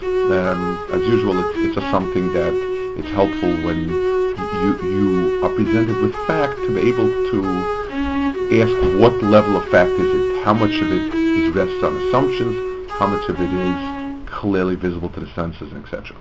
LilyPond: \new Staff \with { instrumentName = "viola" } { \time 4/4 \tempo 4 = 135 fis'4 gis'4 fis'4 gis'8 e'8 | cis'8 fis'2~ fis'16 dis'4~ dis'16~ | dis'8. fis'4 gis'4 fis'4~ fis'16~ | fis'8. e'8 fis'8 gis'4 fis'4~ fis'16~ |
fis'8. gis'4 cis'4 fis'4~ fis'16~ | fis'8. gis'4 fis'4.~ fis'16 e'16 dis'16~ | dis'4 e'4 fis'2~ | fis'4 gis'4 cis'2 | }